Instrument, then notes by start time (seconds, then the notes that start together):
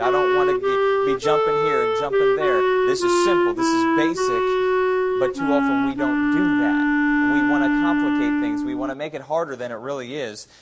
clarinet
0.00 F#4
0.59 G4
1.22 A4
2.10 G4
2.38 F#4
2.97 F4
3.55 E4
4.14 F#4
5.34 C#4
5.95 D4